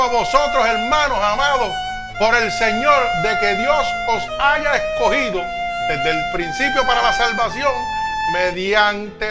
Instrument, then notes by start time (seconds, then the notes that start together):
violin
0.00 F5
1.08 F#5
2.14 F5
4.28 D#5
5.36 F5
6.39 G5
7.49 A5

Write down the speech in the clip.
a vosotros, hermanos amados, por el Señor, de que Dios os haya escogido desde el principio para la salvación, mediante